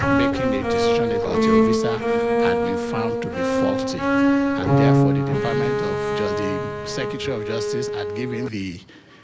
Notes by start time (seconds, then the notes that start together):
0.00 C#4
0.34 C4
0.62 A#3
1.33 A3
2.00 A#3
3.32 C4
3.97 C#4
4.66 C#3
5.32 G#3